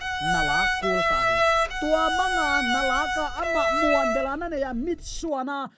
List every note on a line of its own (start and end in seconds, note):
0.00 0.82 F#5
0.82 1.68 E5
1.69 3.41 F#5
3.43 4.29 E5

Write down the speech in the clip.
nala kul ta hi tua manga nalaka ama muan belana ne ya mit suana.